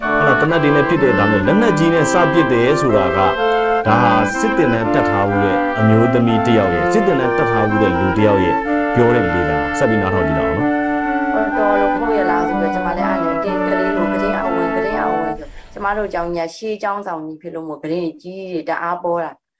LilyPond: <<
  \new Staff \with { instrumentName = "flute" } { \time 4/4 \tempo 4 = 125 d''4 c''2 b'4 | c''4. d''8 e''4 f''4 | g''2 f''2 | e''4 f''2 g''4~ |
g''4 a''4 f''2~ | f''4 e''4 fis''2 | g''4 fis''2 e''4 | d''8 e''2~ e''8 fis''4 | }
  \new Staff \with { instrumentName = "oboe" } { \time 4/4 fis'4 g'4 a'4 g'4~ | g'2 c''2 | b'4 c''8 b'8 a'4 g'4~ | g'4 a'2 d''4 |
c''8 ais'8 a'2.~ | a'1 | b'4 fis'4 b'4 e'4 | a'4 b'4 a'2 | }
  \new Staff \with { instrumentName = "clarinet" } { \time 4/4 a4 e'4 d'2 | e'4. f'8 g'4 a'4 | d'4 e'4 f'4 d'4 | c'2 f'2 |
e'2 d'2~ | d'4 cis'4 d'2~ | d'2. cis'4 | d'2 cis'4 a4 | }
  \new Staff \with { instrumentName = "bassoon" } { \time 4/4 d4 e4 fis4 g4 | c2 c'8 b8 a4 | g4 c'4 d'4 b4 | c'4 a4 f4 ais4 |
c'4 cis'4 d'4 d4~ | d4 a4 d'4 cis'4 | b4 a4 g8 fis8 g8 e8 | fis4 g4 a4 d4 | }
>>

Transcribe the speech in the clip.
ဟဟလားတနက်တွေနဲ့ဖြစ်တယ်ဒါမျိုးလက်နက်ကြီးနဲ့စပစ်တယ်ဆိုတာကဒါဟာစစ်တင်တန်းတက်ထားဘူးတဲ့အမျိုးသမီးတစ်ယောက်ရဲ့စစ်တင်တန်းတက်ထားဘူးတဲ့လူတစ်ယောက်ရဲ့ပြောတဲ့လေတံပါဆက်ပြီးနားထောင်ကြည့်လိုက်အောင်နော်ဟောတော်လို့ဟုတ်ရလားဆိုပြီးတော့ကျမလည်းအဲ့လည်းအတင်းကလေးတွေကိုကတင်းအဝင်ကတင်းအဝင်ဆိုကျမတို့ကြောင့်ညာရှေးចောင်းဆောင်ကြီးဖြစ်လို့မို့ကတင်းကြီးတွေတအားပေါ်တာ